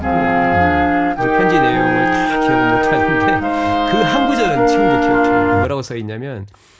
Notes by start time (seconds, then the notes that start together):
0.00 F3 C4 G#4 F5
0.58 D4
1.14 D#3 D#4 G4 G5
1.71 F3 G#4
2.28 D#3 A#4
2.85 G4
3.39 G#3 C5 F5
4.52 A#3 D4 A#4
5.11 F4